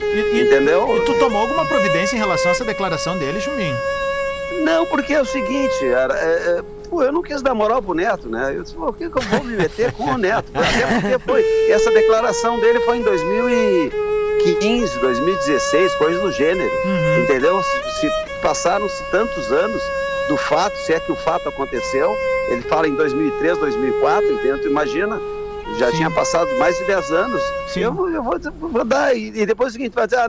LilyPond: \new Staff \with { instrumentName = "violin" } { \time 4/4 \tempo 4 = 69 gis'4 ais'8 cis''4 c''8 cis''4~ | cis''2 c''4 gis'4~ | gis'1~ | gis'4 a'4 ais'4 b'4 |
gis'4 cis''2 c''4 | cis''8 dis''8 cis''2.~ | cis''4 c''4 gis'2~ | gis'4. ais'8 c''4 cis''4 | }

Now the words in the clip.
e, e- entendeu? E tu tomou alguma providência em relação a essa declaração dele, Chumbinho? Não, porque é o seguinte, era, é, é, pô, eu não quis dar moral pro Neto, né? Eu disse, pô, por que, que eu vou me meter com o Neto? Até porque foi, essa declaração dele foi em 2015, 2016, coisa do gênero, Uhum. entendeu? Se, se passaram-se tantos anos do fato, se é que o fato aconteceu, ele fala em 2003, 2004, entendeu? Tu imagina, já Sim. tinha passado mais de 10 anos. Sim. Eu, vou- eu vou, vou dar, e, e depois é o seguinte, vai dizer, ah,